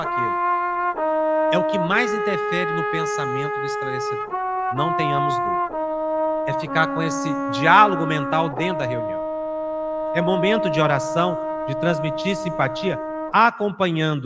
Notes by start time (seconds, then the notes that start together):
0.03 F4
0.96 D#4
1.90 G#4
4.30 F#4
4.76 F4
5.71 D#4
6.65 C#4
8.57 D#4